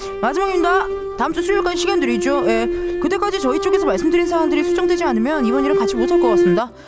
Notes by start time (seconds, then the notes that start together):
0.00 G4
1.34 F4
3.31 G4
3.95 F4
5.30 G4
5.94 F4